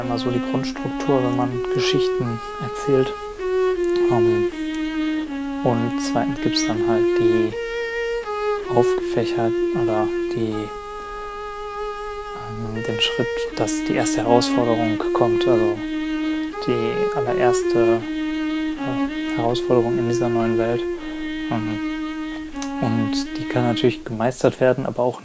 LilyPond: \new Staff \with { instrumentName = "viola" } { \time 4/4 \tempo 4 = 80 c'4 cis'4 fis'4 gis'4~ | gis'8 fis'8 f'4 dis'4 cis'4~ | cis'8 dis'8 f'4 ais'4 gis'8 fis'8 | f'2 gis'2~ |
gis'4 ais'4 dis'4 cis'8 dis'8 | f'4 dis'4 gis'4 fis'8 f'8 | dis'4 cis'8 dis'8 f'2 | dis'2 cis'4 dis'4 | }